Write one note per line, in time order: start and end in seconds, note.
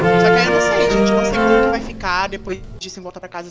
0.00 0.44 F3
0.00 0.88 F4
0.00 0.43 A4
0.00 0.44 F5
0.43 0.87 A#3
0.43 1.31 A#4
0.43 0.88 D5
0.87 1.31 G3
0.87 1.35 A#3
0.87 1.32 D#5
1.32 1.76 A3
1.32 1.79 C4
1.32 1.76 A4
1.32 1.76 F5